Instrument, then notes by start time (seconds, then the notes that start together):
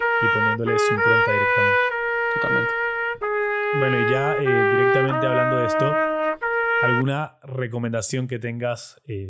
trumpet
0.00 A#4
0.66 G#4
0.97 A#4
1.27 B4
1.90 A#4
3.21 G#4
4.45 G4
5.10 D#4
6.41 A#4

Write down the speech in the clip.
y poniéndole su impronta directamente. Totalmente. Bueno, y ya eh, directamente hablando de esto, ¿alguna recomendación que tengas,